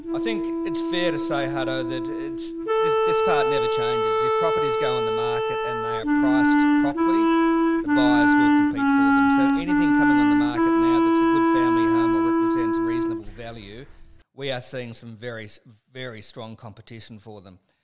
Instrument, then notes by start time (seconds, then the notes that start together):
clarinet
0.00 E4
2.66 A4
6.03 D4
6.94 E4
7.84 D4
8.73 C#4
9.64 D4
10.53 E4